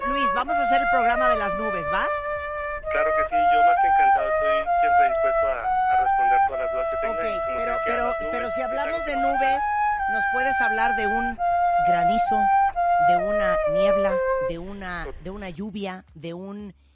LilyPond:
\new Staff \with { instrumentName = "flute" } { \time 4/4 \tempo 4 = 132 cis''4 f''4. dis''8 d''4~ | d''2~ d''16 dis''4 f''8.~ | f''16 g''4 dis''4 f''4 e''8.~ | e''16 fis''4 g''4 e''4.~ e''16~ |
e''1 | f''8 g''8 gis''4 g''2~ | g''4 f''2 g''4 | f''4 dis''4 d''4 c''4 | }